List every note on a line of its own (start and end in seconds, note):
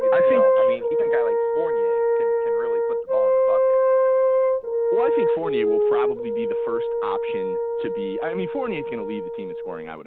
0.00 0.77 C5
0.80 3.07 A#4
3.07 4.61 C5
4.63 5.40 A#4
5.41 6.15 G#4
6.15 9.98 A#4